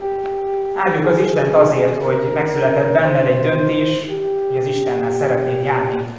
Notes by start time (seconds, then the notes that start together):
0.00 G4
1.01 G#4
2.01 A#4
3.02 C5
4.07 G4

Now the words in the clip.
Áldjuk az Istent azért, hogy megszületett benned egy döntés, hogy az Istennel szeretnéd járni